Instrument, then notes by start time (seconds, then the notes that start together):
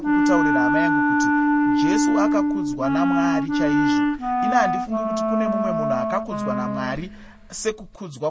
clarinet
0.00 D4
2.77 C#4
3.46 D4
4.17 B3
4.88 A3
6.26 G#3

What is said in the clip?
kukutaurira hama yangu kuti jesu akakudzwa namwari chaizvo. Ine handifungi kuti kune mumwe munhu akakudzwa namwari sekukudzwa